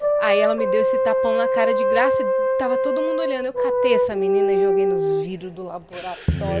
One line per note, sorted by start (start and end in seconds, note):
0.00 0.57 D5
0.57 3.51 C5
3.54 4.11 B4
4.11 5.29 G4